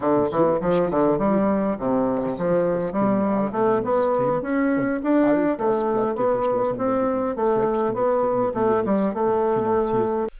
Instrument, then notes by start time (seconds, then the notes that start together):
bassoon
0.00 D3
0.31 E3
0.60 F3
0.90 D3
1.18 G3
1.78 C3
2.38 F3
2.92 G3
3.52 A3
3.84 B3
4.41 C#4
5.03 D4
5.58 A3
6.15 B3
6.78 C4
7.36 A3
7.93 B3
8.54 A3
8.85 G3
9.13 A3